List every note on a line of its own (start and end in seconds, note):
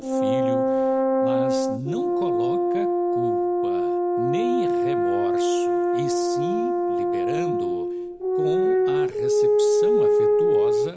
0.00 1.82 C4
1.85 8.19 F4
8.19 9.10 F#4
9.11 10.90 G#4